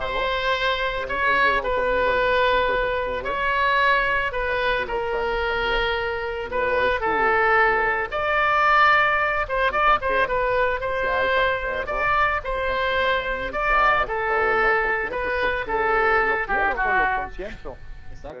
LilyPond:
\new Staff \with { instrumentName = "oboe" } { \time 4/4 \tempo 4 = 111 c''2 cis''4 b'4~ | b'2 cis''2 | b'4 ais'2. | b'4 a'2 d''4~ |
d''4. c''8 d''8 c''8 b'4 | c''2 d''4 c''4~ | c''4 d''4 a'2 | b'4 a'4. g'8 fis'4 | }